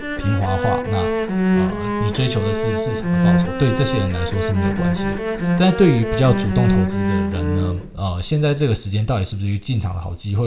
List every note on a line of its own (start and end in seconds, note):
0.00 0.20 D4
0.20 0.42 C#4
0.45 0.85 B3
0.85 1.28 A3
1.28 1.69 F#3
1.69 2.12 G#3
2.16 3.02 A3
3.02 3.45 F3
3.45 4.10 C4
4.11 4.32 A#3
4.33 4.54 A3
4.54 4.76 G3
4.77 4.96 F3
4.96 5.17 G3
5.17 5.39 A3
5.40 5.61 F3
5.61 6.01 A#3
6.01 6.23 A3
6.26 6.47 G3
6.47 6.90 F#3
6.90 7.33 G3
7.33 7.77 D3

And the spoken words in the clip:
平滑化。那呃，你追求的是市场的报酬，对这些人来说是没有关系的。但对于比较主动投资的人呢，呃，现在这个时间到底是不是一个进场的好机会？